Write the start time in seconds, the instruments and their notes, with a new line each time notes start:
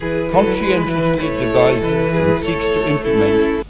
0.00 cello E3, viola E4, violin G#4 B4
0.32 cello F#3, violin A4
0.58 cello G#3, violin B4
0.87 cello E3
1.19 cello A3, violin C#5
1.52 violin A4
1.81 cello E3, violin B4
2.11 violin G#4
2.40 cello A3, violin A4 C#5
3.03 viola C#4, violin E4 A4